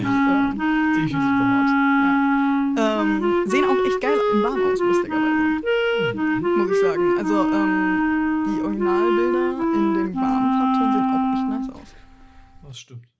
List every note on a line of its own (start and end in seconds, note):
0.00 0.53 C#4
0.56 1.09 D#4
1.09 2.94 C#4
2.94 3.20 D#4
3.20 3.46 F4
3.46 3.99 F#4
4.01 4.52 G#4
4.52 4.77 F#4
4.77 5.03 F4
5.07 5.60 D#4
5.62 6.14 A#4
6.14 6.40 D#4
6.41 6.67 F4
6.67 6.93 G4
6.93 7.20 F4
7.20 8.77 D#4
8.77 9.55 F4
9.55 10.08 E4
10.13 11.72 C4